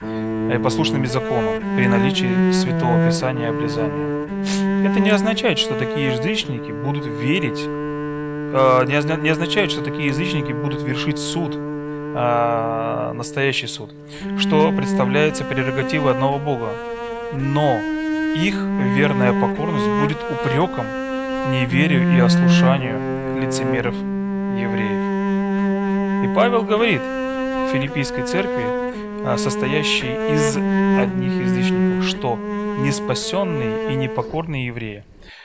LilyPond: \new Staff \with { instrumentName = "cello" } { \time 4/4 \tempo 4 = 56 a,4 a8 g8 fis8 e8 d4 | g4 a4 d2~ | d1~ | d4~ d16 g4 c'4 ais8.~ |
ais16 dis'4 g4 gis8 ais8 c'8.~ | c'16 f4 c4 g4.~ g16~ | g4 c'4 b4 gis4 | a8 g8 fis4 gis4 a4 | }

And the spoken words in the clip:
Э, послушными закону при наличии Святого Писания и обрезания. Это не означает, что такие язычники будут верить, не означает, что такие язычники будут вершить суд, э, настоящий суд, что представляется прерогативой одного Бога. Но их верная покорность будет упреком неверию и ослушанию лицемеров евреев. И Павел говорит в филиппийской церкви, а, состоящий из одних язычников, что неспасенные и непокорные евреи,